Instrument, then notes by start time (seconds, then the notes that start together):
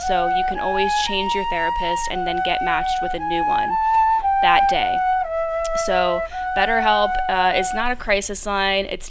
flute
0.00 F#5
0.54 G#5
1.05 A#5
2.11 F#5
3.17 G#5
3.68 A5
4.22 G5
4.73 F#5
5.23 E5
6.30 F#5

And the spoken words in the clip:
So you can always change your therapist and then get matched with a new one that day. So, BetterHelp uh, is not a crisis line. It's